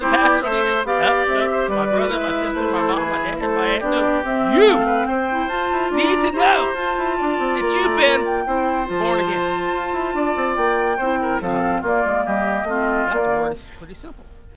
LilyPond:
<<
  \new Staff \with { instrumentName = "flute" } { \time 4/4 \tempo 4 = 142 c''8 d''8 e''4 f''4 e''4 | d''4 e''4 c''4 b'4 | c''4 d''4 e''4 f''4 | g''4 a''4 ais''2 |
a''2 ais''4. g''8~ | g''4 a''2.~ | a''4 g''2 f''4 | d''4 dis''2 d''4 | }
  \new Staff \with { instrumentName = "oboe" } { \time 4/4 g'4 c''4 d''4. c''8 | b'2~ b'8 a'8 gis'4 | a'4 g'2 a'8 b'8 | c''2 d''4 c''4~ |
c''4 d''2. | c''1 | d''2 c''8 ais'8 a'4 | f'4 g'4 f'2 | }
  \new Staff \with { instrumentName = "clarinet" } { \time 4/4 e'4 a'4 g'2~ | g'8 fis'8 e'2.~ | e'4 d'4 c'2~ | c'8 e'8 f'2 g'4 |
f'1 | e'4 f'2.~ | f'2 e'4 c'4 | ais2 c'4 ais4 | }
  \new Staff \with { instrumentName = "bassoon" } { \time 4/4 c'8 b8 a4 b4 c'4 | g4 gis4 a4 e4 | a4 b4 c'4 a4 | c'4 f'8 e'8 d'4 e'4 |
f'8 e'8 d'8 c'8 ais8 a8 ais4 | c'4 f2 f'8 e'8 | d'8 c'8 ais4 c'4 f4 | ais8 gis8 g4 a4 ais4 | }
>>